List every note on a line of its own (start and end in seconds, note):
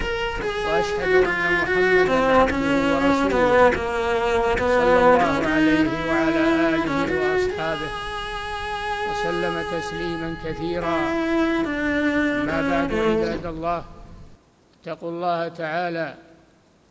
0.00 0.40 A#4
0.41 1.02 G#4
1.02 1.23 F#4
1.25 1.66 F4
1.66 2.07 F#4
2.07 2.48 C4
2.49 3.30 C#4
3.30 3.72 B3
3.74 4.58 A#3
4.58 5.20 B3
5.22 5.43 C#4
5.44 5.85 D#4
5.85 6.87 E4
6.87 7.08 C#4
7.08 7.50 F#4
7.50 10.82 G#4
10.82 11.65 E4
11.65 12.48 D4
12.49 12.89 C#4
12.89 13.31 A3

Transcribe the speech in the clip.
وأشهد أن محمدا عبده ورسوله صلى الله عليه وعلى آله وأصحابه وسلم تسليما كثيرا. أما بعد عباد الله اتقوا الله تعالى